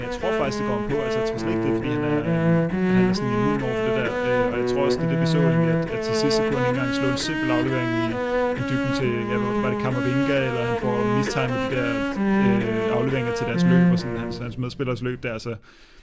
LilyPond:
\new Staff \with { instrumentName = "cello" } { \time 4/4 \tempo 4 = 133 b8 a8 gis4 a4 a,4 | d4 e4 fis4 gis4 | a4 b4 b,4 e4~ | e4 a4. b8 cis'4 |
dis'4 e'4 b4 cis'4 | gis2 cis'4 ais4 | gis4 ais8 c'8 cis'4 g4 | a4 ais4 f4 ais,4 | }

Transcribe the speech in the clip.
jeg tror faktisk, det går ham på. Altså jeg tror slet ikke det, fordi han er, øhm, at han er sådan immun over for det der. Øh, og jeg tror også, det er det, vi så egentlig, at, at til sidst så kunne han ikke engang slå en simpel aflevering i, i dybden til, ja, var det Kammervinga, eller han får mistimet de der øh, afleveringer til deres løb, og sådan hans, hans medspillers løb der. Altså,